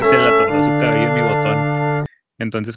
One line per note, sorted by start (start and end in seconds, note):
0.00 0.49 A3
0.00 0.48 C#4
0.00 2.06 A4
0.00 0.47 E5
0.47 2.06 D3
0.47 2.06 D4
0.47 2.05 F5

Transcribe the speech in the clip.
y se le atoró su cabello en mi botón. Entonces